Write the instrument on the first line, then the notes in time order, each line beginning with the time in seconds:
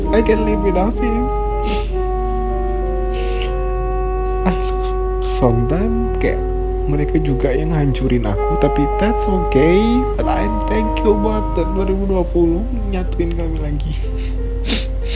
saxophone
0.00 D#4
0.92 G#4
1.86 F#4
8.32 G#4
10.15 D#4